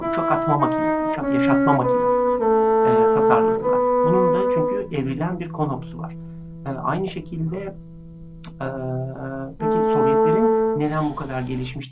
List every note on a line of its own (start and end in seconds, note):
0.00 0.57 E4
0.57 1.17 D#4
1.20 1.80 C#4
1.81 2.38 B3
2.38 3.58 A3
3.61 4.80 B3
4.80 9.59 E3
9.59 10.79 A3